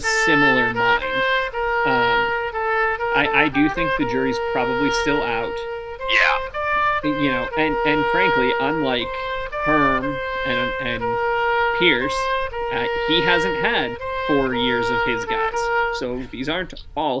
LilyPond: \new Staff \with { instrumentName = "oboe" } { \time 4/4 \tempo 4 = 120 a'4. ais'8 c''4 ais'4~ | ais'4 a'4 ais'8 a'8 g'8 c''8 | ais'1 | c''4 d''4 c''4 ais'4~ |
ais'2 c''4 d''4 | c''2 ais'2 | c''4 ais'2. | c''4 ais'4. a'8 ais'4 | }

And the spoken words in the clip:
similar mind. Um, I I do think the jury's probably still out. Yeah. You know, and and frankly, unlike Herm and and Pierce, uh, he hasn't had four years of his guys, so these aren't all